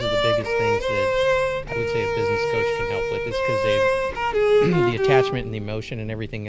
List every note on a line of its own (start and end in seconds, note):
0.00 0.41 D5
0.44 0.81 A#4
0.81 1.63 C5
1.67 3.30 A#4
3.30 4.12 C5
4.15 4.33 A#4
4.33 4.71 G#4
4.71 4.92 F4
4.97 5.38 G4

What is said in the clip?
are the biggest things that I would say a business coach can help with. Is because they, the attachment and the emotion and everything